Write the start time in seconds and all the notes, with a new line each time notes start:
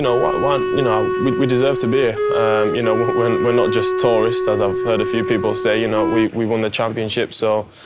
0.02 F#4
2.12 G#4
2.79 F#4
5.92 E4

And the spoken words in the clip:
know, why, why, you know, we, we deserve to be here. Um, you know, we're, we're not just tourists, as I've heard a few people say. You know, we, we won the championship, so